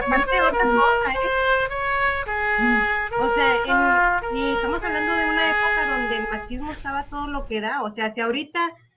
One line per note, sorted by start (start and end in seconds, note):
0.00 0.27 C#5
0.27 0.52 C5
0.52 1.09 A#4
1.14 1.69 C5
1.69 2.25 C#5
2.26 3.11 G#4
3.11 3.67 A#4
3.67 4.21 F4
4.21 4.78 A#4
4.81 6.51 G#4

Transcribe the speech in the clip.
Aparte otra cosa, ¿eh? Mm. O sea, en, y estamos hablando de una época donde el machismo estaba todo lo que da, o sea, si ahorita